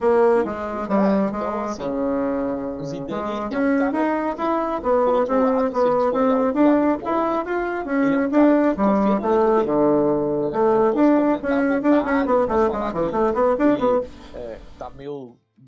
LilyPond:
\new Staff \with { instrumentName = "bassoon" } { \time 4/4 \tempo 4 = 137 ais4 gis4 g4 gis4 | cis2. gis4 | cis'4 dis'4 e'4 b4 | c'4 b4 c'4 d'4 |
e'4 f'4 cis'4 d'4 | g4 a4 d2 | a4 d'4 cis'4 d'8 cis'8 | b8 a8 gis8 e8 a8 b8 d'8 b8 | }